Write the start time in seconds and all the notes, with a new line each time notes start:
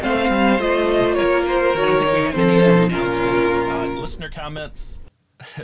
0.00 A3 C4 C5 F5
0.30 G3
0.58 A3 F4 D#5
1.13 A#3 A#4 C#5
1.47 C5
1.74 D#3 F#4 C#5
2.04 D#4
2.31 F3 C4 A4 C5
2.64 C#4
2.75 D#4
2.89 A#2 C#4 F4 A#4